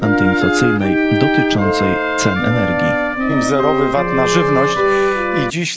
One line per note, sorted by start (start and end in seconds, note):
0.00 0.79 D4
0.00 0.79 F4
0.00 0.40 A#4
0.00 0.79 F5
0.40 0.79 G#4
0.79 1.58 D#4
0.79 2.38 D#4
0.79 1.60 G4
0.79 1.57 G5
1.57 2.38 A3
1.57 2.35 C5
1.57 3.15 F5
2.35 3.16 B3
2.35 3.17 D4
2.35 3.53 D5
3.16 3.94 C4
3.16 3.54 D#4
3.16 3.96 D#5
3.54 3.94 G4
3.54 4.75 C5
3.94 4.73 F3
3.94 4.75 G#4
3.94 5.50 D5
4.75 5.50 G3
4.75 5.14 G4
4.75 5.50 B4
5.14 5.50 F4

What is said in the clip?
antyinflacyjnej dotyczącej cen energii. Zerowy VAT na żywność i dziś